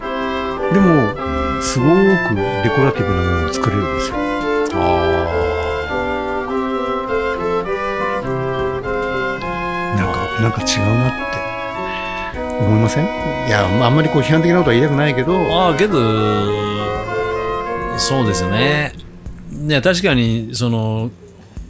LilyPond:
<<
  \new Staff \with { instrumentName = "oboe" } { \time 4/4 \tempo 4 = 102 c''4 d''4 e''4 a''4 | g''4 f''4 e''4 f''4 | g''4 f''2 e''4 | f''8 e''8 d''4 c''4 f''4 |
gis''4 fis''4 gis''2 | a''4 fis''2.~ | fis''2 gis''8 fis''8 e''4 | dis''4 f''8 dis''8 cis''4 c''4 | }
  \new Staff \with { instrumentName = "viola" } { \time 4/4 g'2 c''2 | b'8 cis''8 d''4. c''8 b'8 a'8 | g'4 c''4 g'2 | c''8 a'8 b'4 g'4 c''4~ |
c''4 cis''4 dis''4 cis''4~ | cis''4 b'2.~ | b'2 c''4 gis'8 ais'8 | c''2~ c''8 ais'4 a'8 | }
  \new Staff \with { instrumentName = "trombone" } { \time 4/4 e'4 d'4 g'4 f'8 e'8 | d'4 g'2 f'4 | e'2 d'4 c'4~ | c'4 g'8 f'8 e'4 c'4 |
f'4. fis'8 dis'4 e'4~ | e'4 dis'2.~ | dis'2. e'8 fis'8 | gis'8 fis'8 f'2. | }
  \new Staff \with { instrumentName = "tuba" } { \time 4/4 c'4 b4 c'4 f4 | g8 a8 b4 c'4 d'4 | e'4 a4 b4 c'8 b8 | a8 f8 g4 c4 gis8 g8 |
f4 ais4 c'4 cis'4 | fis4 b2.~ | b2 gis4 cis'4 | gis4 a4 ais4 f4 | }
>>